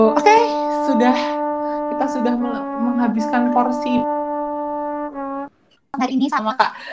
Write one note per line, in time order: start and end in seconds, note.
0.00 2.37 D4
2.37 3.15 C#4
3.15 5.11 D4
5.11 5.48 C#4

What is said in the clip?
Oke, sudah kita sudah menghabiskan porsi hari ini sama Kak